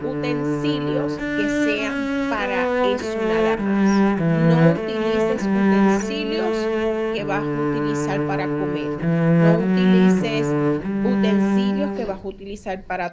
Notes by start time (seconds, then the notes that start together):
0.00 D3
1.18 D4
1.76 C#4
2.38 B3
3.02 A3
3.58 G3
4.19 E3
4.76 A3
5.40 G3
6.01 A3
7.18 D3
9.02 E3
9.59 F#3
10.19 D3
10.84 G3